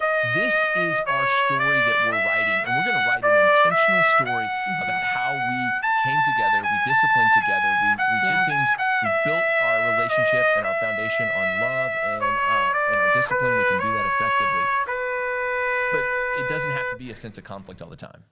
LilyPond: \new Staff \with { instrumentName = "trumpet" } { \time 4/4 \tempo 4 = 113 dis''2 cis''4 d''4 | e''4 fis''4 d''4 e''4 | fis''2. a''4~ | a''8 gis''8 a''4 gis''4 fis''4 |
gis''8 fis''8 e''2 dis''4 | e''2. cis''4 | d''4 b'4 cis''2 | b'1 | }